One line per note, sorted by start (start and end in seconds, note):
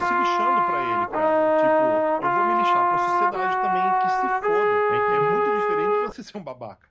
0.00 1.09 F4
1.14 2.22 D#4
2.22 3.33 F4
3.33 4.42 F#4
4.42 6.09 G#4